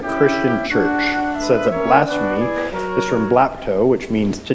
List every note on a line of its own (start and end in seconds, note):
0.00 0.67 C#4
0.00 0.69 E4
0.00 0.69 G4
0.00 0.70 E5
0.69 1.70 D4
0.69 1.37 D4
0.69 1.36 F#4
0.69 1.34 F#5
1.34 1.71 G#3
1.34 2.01 E5
1.40 1.70 B4
1.70 2.05 A#3
1.70 2.05 C#4
1.70 2.04 C#5
2.03 2.71 B3
2.03 2.39 D4
2.03 2.39 F#4
2.03 2.71 D5
2.39 2.71 E4
2.39 2.72 G#4
2.71 3.38 F#3
2.71 3.38 F#4
2.71 3.39 A#4
2.71 3.39 C#5